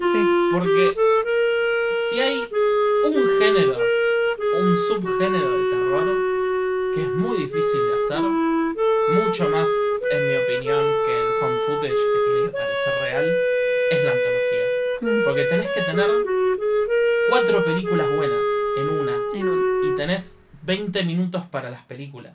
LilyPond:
\new Staff \with { instrumentName = "clarinet" } { \time 4/4 \tempo 4 = 96 f'4 g'8 a'8 ais'2 | gis'4 g'4 ais'4 gis'4 | fis'1 | gis'4 e'4 a'4 gis'4 |
b'4 a'2 gis'4 | cis''4 b'2. | ais'8 b'8 cis''8 gis'8 fis'8 gis'8 ais'4~ | ais'8 gis'2~ gis'8 fis'4 | }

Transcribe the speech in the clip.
sí. Porque si hay un género, un subgénero de terror, que es muy difícil de hacer, mucho más, en mi opinión, que el found footage, que tiene que parecer real, es la antología. Mm, Porque tenés que tener cuatro películas buenas en una. En uno. Y tenés 20 minutos para las películas.